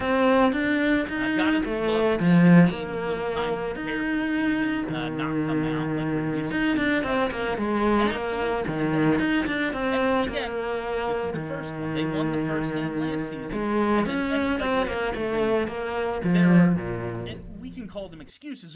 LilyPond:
\new Staff \with { instrumentName = "cello" } { \time 4/4 \tempo 4 = 111 c'4 d'4 dis'4 a4 | f4 ais2 dis'4~ | dis'4 dis2. | dis'8 d'8 c'8 ais8 gis4 ais4 |
dis4 dis'8 d'8 c'4 ais4~ | ais4 dis2.~ | dis4 gis4 cis'4 c'8 ais8 | a4 ais4 f4 ais,4 | }